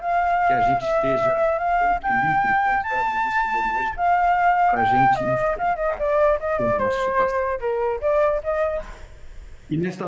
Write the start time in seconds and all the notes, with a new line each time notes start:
0.00 F5
0.80 E5
1.58 F5
2.02 G5
2.82 A5
3.96 F5
4.76 G5
5.15 D#5
5.58 F5
5.75 D#5
5.98 D5
6.39 D#5
6.59 D5
6.78 C5
7.59 A#4
8.00 D5
8.43 D#5